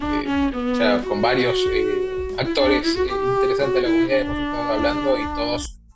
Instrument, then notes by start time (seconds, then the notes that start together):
viola
0.00 D4
0.25 C#4
0.52 B3
1.02 F#4
2.44 E4
2.59 D4
2.83 E4
2.94 F#4
3.09 G4
3.62 F#4
3.85 E4
4.09 D4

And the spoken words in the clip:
ya con varios actores interesantes de la comunidad hemos estado hablando y todos